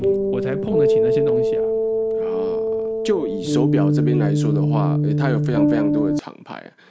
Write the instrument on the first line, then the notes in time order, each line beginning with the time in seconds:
tuba
0.00 G3
0.70 A3
3.44 D3
5.53 D4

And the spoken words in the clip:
我才碰得起那些东西啊。啊，就以手表这边来说的话，诶，它有非常非常多的厂牌啊，